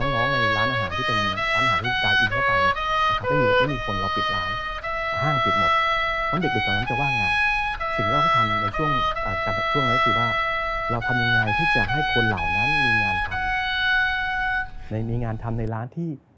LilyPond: \new Staff \with { instrumentName = "oboe" } { \time 4/4 \tempo 4 = 131 cis''2 dis''4 e''4 | fis''4 cis''4 dis''4 b'4 | dis''2~ dis''8 e''4.~ | e''2 fis''4 gis''4~ |
gis''4 e''2 dis''4 | e''1 | fis''4 gis''4 fis''4 gis''4~ | gis''4 fis''2. | }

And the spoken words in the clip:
น้องๆในร้านอาหารที่เป็นร้านอาหารที่ดายอินเข้าไปเนี่ยนะครับไม่มีไม่มีคนเราปิดร้านห้างปิดหมดเพราะเด็กๆเหล่านั้นจะว่างงานสิ่งที่เราต้องทำในช่วงการช่วงนั้นคือว่าเราทำยังไงที่จะให้คนเหล่านั้นมีงานทำในมีงานทำในร้านที่